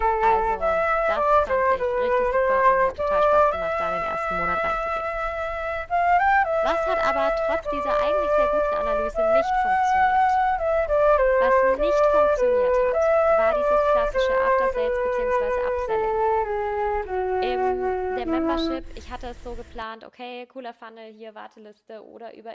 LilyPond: \new Staff \with { instrumentName = "flute" } { \time 4/4 \tempo 4 = 102 a'4 e''4 d''8 c''8 b'4 | c''4 d''4 e''2~ | e''2 f''8 g''8 e''4~ | e''4 d''2~ d''8 e''8 |
fis''2 e''8 d''8 c''4 | d''4 b'4 e''4 d''4 | c''4 b'2 a'4 | gis'4 fis'2 e'4 | }